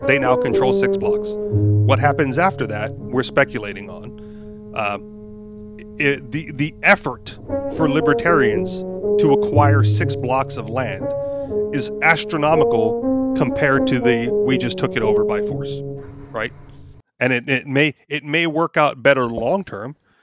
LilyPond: \new Staff \with { instrumentName = "tuba" } { \time 4/4 \tempo 4 = 120 cis'8 b8 g4 gis4 gis,4 | cis2 gis2~ | gis1~ | gis2. cis'8 c'8 |
ais8 gis8 fis4 gis4 gis,4 | cis2 cis'4 gis4~ | gis4 ais4 c'4 cis'8 c'8 | ais8 gis8 fis4 gis4 cis4 | }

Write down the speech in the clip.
They now control six blocks. What happens after that, we're speculating on. Um, it, the the effort for libertarians to acquire six blocks of land is astronomical compared to the we just took it over by force, right? And it, it may it may work out better long term,